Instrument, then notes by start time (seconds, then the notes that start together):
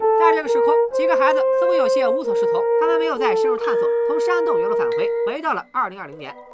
horn
0.00 A4
0.45 A#4
0.91 C5
2.23 A#4
3.15 A4
3.58 A#4